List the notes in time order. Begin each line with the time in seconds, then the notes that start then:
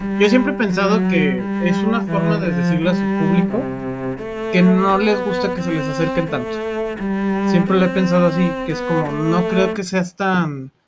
0.00 G3
0.71 F#3
1.38 G3
2.07 E3
2.47 F3
2.82 G3
3.49 C3
4.18 A3
4.91 B3
5.58 C4
6.27 A3
6.99 G3
7.66 C4
8.70 B3
9.06 A3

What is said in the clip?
Yo siempre he pensado que es una forma de decirle a su público que no les gusta que se les acerquen tanto. Siempre lo he pensado así, que es como, no creo que seas tan